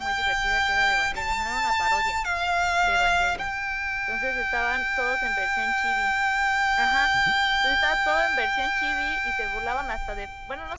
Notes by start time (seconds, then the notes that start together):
0.00 G5
1.15 A5
2.24 F5
3.38 G5